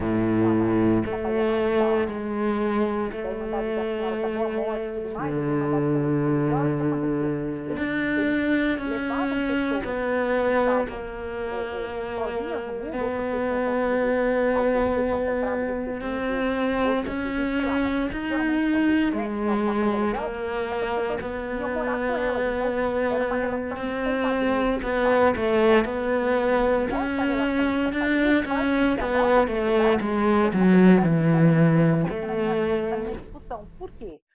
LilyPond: \new Staff \with { instrumentName = "cello" } { \time 4/4 \tempo 4 = 58 a,4 a4 gis4 a4~ | a4 d2~ d8 d'8~ | d'8 cis'4 b4 ais4.~ | ais8 b2. c'8~ |
c'8 cis'4 dis'4 gis4 ais8~ | ais8 b2~ b8 c'4 | b8 a8 b4 cis'4 d'8 cis'8 | b8 a8 gis8 fis8 e4 a4 | }